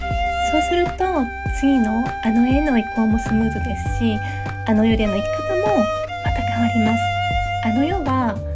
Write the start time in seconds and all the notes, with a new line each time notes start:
0.00 F5
0.98 G5
5.05 D#5
6.08 F5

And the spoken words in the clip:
そうすると次のあの絵の移行もスムーズですしあの世での生き方もまた変わります。あの世は